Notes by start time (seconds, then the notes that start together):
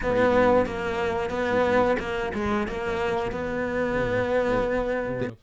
0.02 B3
0.66 A#3
1.30 B3
1.99 A#3
2.34 G#3
2.67 A#3
3.31 B3